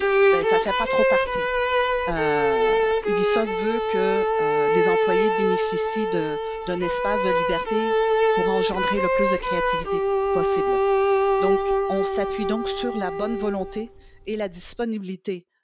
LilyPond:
\new Staff \with { instrumentName = "violin" } { \time 4/4 \tempo 4 = 139 g'4 a'8 b'8 c''4 b'4~ | b'4 a'2 gis'4 | a'1~ | a'2.~ a'8. b'16~ |
b'4.~ b'16 a'2~ a'16~ | a'16 b'8 c''4 b'4 g'4~ g'16~ | g'1~ | g'1 | }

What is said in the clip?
ben, ça fait pas trop partie. Euh, Ubisoft veut que euh, les employés bénéficient d'un espace de liberté pour engendrer le plus de créativité possible. Donc, on s'appuie donc sur la bonne volonté et la disponibilité